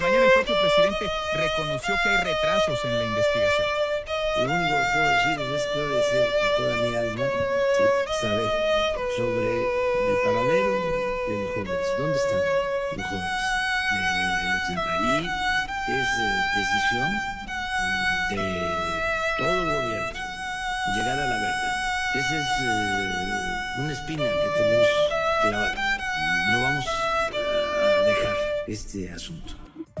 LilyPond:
\new Staff \with { instrumentName = "violin" } { \time 4/4 \tempo 4 = 67 c''8 d''8 dis''4 f''8 dis''8 d''4~ | d''8 dis''8 f''4 d''2 | cis''4 dis''4 b'2~ | b'4 cis''4. fis''4.~ |
fis''8 e''8 fis''8 g''2 fis''8~ | fis''8 e''2 fis''4.~ | fis''2. d''4 | e''8 fis''16 g''16 fis''4 e''8 d''4. | }